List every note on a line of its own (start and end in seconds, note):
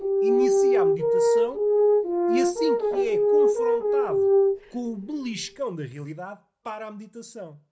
0.00 0.99 G4
0.99 1.50 A#4
1.54 2.03 G#4
2.03 2.54 F4
2.55 2.80 A#4
2.80 2.93 G#4
2.93 3.06 G4
3.07 3.55 G#4
3.55 3.80 A#4
3.81 4.06 G#4
4.07 4.58 G4